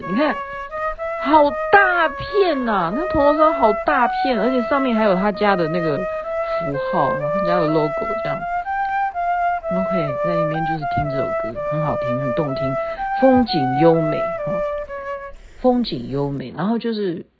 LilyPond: \new Staff \with { instrumentName = "flute" } { \time 4/4 \tempo 4 = 125 cis''4. dis''8 e''4 dis''4 | cis''2 dis''4 e''4 | fis''4 e''2 dis''4~ | dis''4 e''4 c''4 d''4 |
e''4. f''8 g''4 f''4 | e''4 d''4 g''8 f''8 e''4 | d''2 e''4 g''4 | fis''4 e''4 d''4 cis''4 | }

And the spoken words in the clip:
你看，好大片呐、那铜锣烧好大片，而且上面还有他家的那个 符号啊，他家的 logo 这样。OK，在里面就是听这首歌，很好听，很动听，风景优美哈，风景优美，然后就是。